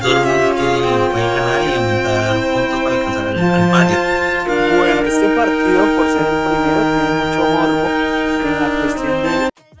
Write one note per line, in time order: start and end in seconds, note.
0.00 0.83 C#4
0.00 2.23 F4
0.00 0.27 G#4
0.00 0.24 F5
0.24 0.55 G4
0.24 0.52 E5
0.56 1.12 G#4
0.56 0.82 F5
0.82 1.10 C4
0.82 3.34 G5
1.10 1.66 A#3
1.10 1.66 C#5
1.66 3.35 C4
1.66 4.45 C5
2.23 3.35 E4
3.35 3.91 F3
3.35 5.03 F4
3.35 4.47 A5
3.91 4.47 F4
4.45 5.04 D4
4.45 8.94 A#4
4.45 5.04 F5
5.05 6.17 D#4
5.05 9.50 D#4
5.05 9.23 G5
6.18 7.85 D#3
7.85 8.41 D#4
8.42 8.96 D4
8.96 9.50 C4
8.96 9.50 C5
9.23 9.50 A5